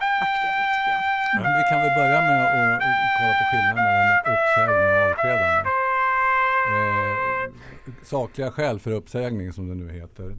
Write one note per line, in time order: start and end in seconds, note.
0.00 1.41 G5
1.43 2.80 F5
2.80 3.73 G5
3.75 4.22 F5
4.24 4.67 E5
4.67 5.14 D5
5.17 5.64 E5
5.65 7.52 C5